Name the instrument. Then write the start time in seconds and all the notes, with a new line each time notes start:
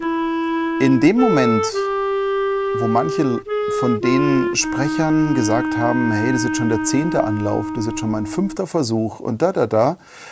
clarinet
0.00 E4
1.16 A4
1.71 G4
3.45 G#4
3.99 F4
4.57 D#4